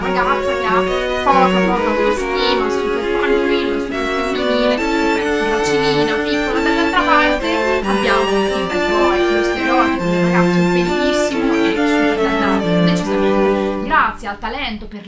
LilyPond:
<<
  \new Staff \with { instrumentName = "violin" } { \time 4/4 \tempo 4 = 138 cis''2 dis''4 cis''4 | b'4 ais'4 gis'2~ | gis'4 e''4 d''4 a''4 | fis''2~ fis''8 g''8 a''4 |
g''4 a''4 ais''2 | a''4 g''2 a''4~ | a''2~ a''8 g''8 f''4 | e''4 d''4 b'2 | }
  \new Staff \with { instrumentName = "violin" } { \time 4/4 ais'8 b'8 cis''4. b'4 ais'8~ | ais'8 gis'8 fis'2 f'4~ | f'4 fis'2 a'4~ | a'1 |
d''4 c''4 b'8 c''8 d''4~ | d''2 c''2~ | c''4 d''4 a'2~ | a'2 g'2 | }
  \new Staff \with { instrumentName = "viola" } { \time 4/4 fis'2.~ fis'8. e'16 | dis'8 f'16 dis'16 cis'2.~ | cis'2 b4 e'4 | d'2. e'4 |
d'4 e'8 fis'8 g'2 | f'2 e'4 f'4~ | f'2 e'4 d'4 | cis'4 d'2. | }
  \new Staff \with { instrumentName = "cello" } { \time 4/4 fis8 gis8 ais8 fis8 b4 fis4 | gis4 ais8 b8 cis'2~ | cis'4 ais4 b4 cis'4 | d'4 d4 d'4 cis'4 |
b4 a4 g8 a8 g8 c'8 | d'8 c'8 ais4 c'4 f4~ | f4 d'4 cis'4 d'4 | a8 g8 f4 g2 | }
>>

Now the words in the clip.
ragazza che ha poca poca autostima, super tranquilla, super femminile, super gracilina, piccola. Dall'altra parte abbiamo il bad boy, lo stereotipo del ragazzo bellissimo e super dannato, decisamente. Grazie al talento per